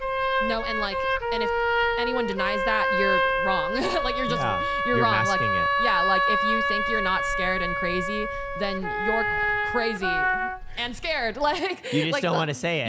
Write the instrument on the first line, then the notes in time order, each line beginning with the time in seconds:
oboe
0.00 C5
0.57 C#5
0.90 C5
1.20 A#4
2.36 C5
3.82 C#5
8.82 G#4
10.01 F#4